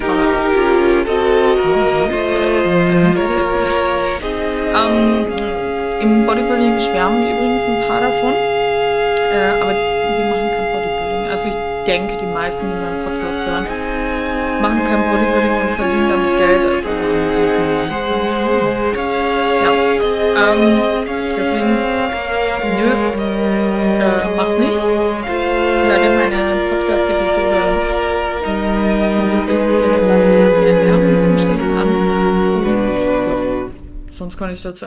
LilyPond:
<<
  \new Staff \with { instrumentName = "violin" } { \time 4/4 \tempo 4 = 57 ais'4 dis''2 cis''4 | dis''4 f''2.~ | f''1~ | f''8 fis''8 gis''2. |
fis''2 f''4 dis''4 | f''2 dis''2 | f''4 d''2 dis''4 | b'2 ais'4 b'4 | }
  \new Staff \with { instrumentName = "violin" } { \time 4/4 g'4 a'8 ais'8 c''4 ais'4 | gis'1~ | gis'1~ | gis'2 c''4 cis''4 |
gis'4 c''4 cis''4 dis''4 | cis''1 | c''4 ais'2. | gis'2 fis'2 | }
  \new Staff \with { instrumentName = "viola" } { \time 4/4 dis'8 f'8 fis'4 f'2 | dis'4 cis'2.~ | cis'1~ | cis'4 dis'2 f'4 |
dis'4 gis'2.~ | gis'4 ais'2 gis'4 | f'2. dis'4~ | dis'4 cis'2 d'4 | }
  \new Staff \with { instrumentName = "cello" } { \time 4/4 dis'8 cis'8 c'8 ais8 a8 f8 ais4 | c'4 cis'2 cis4~ | cis1 | cis'4 c'4 gis4 cis'4 |
c'4 gis4 cis'4 c'4 | cis'8 c'8 ais8 gis8 g4 gis4 | a4 ais2 g4 | gis8 fis8 f4 fis4 b,4 | }
>>